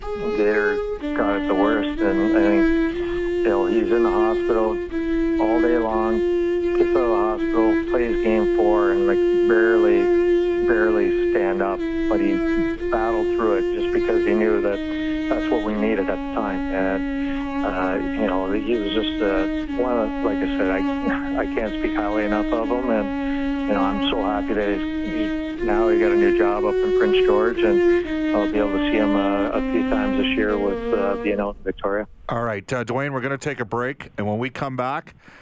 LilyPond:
\new Staff \with { instrumentName = "viola" } { \time 4/4 \tempo 4 = 61 gis'4 d'4 e'4 f'4~ | f'4 e'4 f'4. e'8 | f'1 | e'4 f'2 dis'4 |
cis'2. dis'4 | cis'2 dis'4 cis'4~ | cis'4 dis'4 f'4 fis'4 | f'8 dis'8 d'4 c'4 ais4 | }